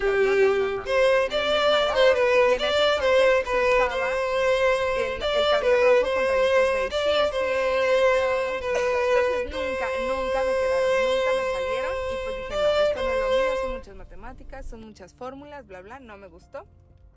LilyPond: \new Staff \with { instrumentName = "violin" } { \time 4/4 \tempo 4 = 139 g'2 c''4 d''4~ | d''8 c''8 b'4 d''4 c''4 | b'4 c''2. | d''4 b'4 c''2 |
d''4 c''2. | b'2 c''2~ | c''1~ | c''4 d''4 c''2 | }